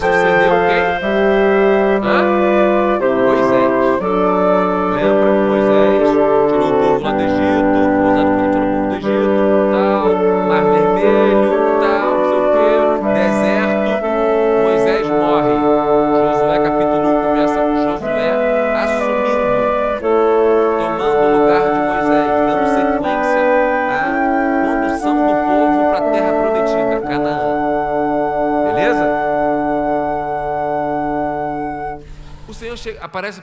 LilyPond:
<<
  \new Staff \with { instrumentName = "flute" } { \time 4/4 \tempo 4 = 60 g''8 f''8 e''4 d''4 c''4 | d''4 b'4 a'4 g'4~ | g'4 b'4 a'4 b'8 cis''8 | d''4 e''2 fis''4~ |
fis''2 e''4 d''4 | cis''4 fis''2 g''4~ | g''4 fis''4 e''4 fis''4~ | fis''1 | }
  \new Staff \with { instrumentName = "clarinet" } { \time 4/4 c''2 b'4 g'4 | a'4 g'4. fis'8 d'4~ | d'4 g'4 a'4 g'4 | fis'4 b'4 a'2~ |
a'2 b'2 | a'2. b'4 | a'1~ | a'1 | }
  \new Staff \with { instrumentName = "horn" } { \time 4/4 a'4 g'4 f'4 e'4 | d'2~ d'8 c'8 b4~ | b4 d'2.~ | d'2 cis'4 d'4~ |
d'2 b2 | e'4 d'2. | e'4 d'4. cis'8 d'4~ | d'1 | }
  \new Staff \with { instrumentName = "bassoon" } { \time 4/4 f4 g2 c4 | fis4 g4 d4 g,4~ | g,4 g4 fis4 g8 a8 | b8 a8 g4 a4 d4~ |
d4 d'4 gis2 | a4 d4 d'8 cis'8 b4 | cis'4 d'4 a4 d4~ | d1 | }
>>